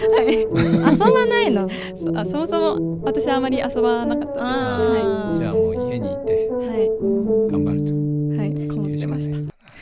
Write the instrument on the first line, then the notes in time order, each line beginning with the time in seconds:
tuba
0.00 A3
0.50 E3
1.00 A3
1.25 G#3
1.50 F#3
2.00 E3
2.23 F#3
2.47 G#3
2.72 E3
3.02 A3
3.24 B3
3.51 C#4
3.74 A3
4.02 D4
4.24 C#4
4.50 B3
4.76 A3
5.00 G3
5.26 E3
5.51 A3
5.74 B3
6.01 C#4
6.24 A3
6.49 B3
6.73 A3
7.00 G3
7.26 A3
7.47 D3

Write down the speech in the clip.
はい。遊ばないの？そあそもそも私はあまり遊ばなかったです。じゃあもう家にいてい。はい。うん頑張ると。はい。こもってました。